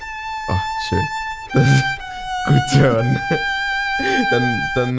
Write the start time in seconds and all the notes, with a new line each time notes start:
0.00 A5
1.49 G5
1.99 F#5
2.97 G5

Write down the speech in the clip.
Ach, oh, schön. Das ist gut zu hören. dann dann